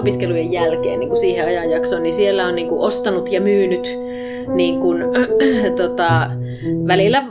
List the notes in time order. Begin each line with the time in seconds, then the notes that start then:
0.01 B2
0.57 B3
1.08 A#3
1.62 B3
4.46 C4
5.00 B3
5.28 A3
5.53 B3
6.08 B2
6.62 E3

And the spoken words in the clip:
opiskelujen jälkeen niin kuin siihen ajanjaksoon, niin siellä on niin kuin ostanut ja myynyt niin kuin, tota, välillä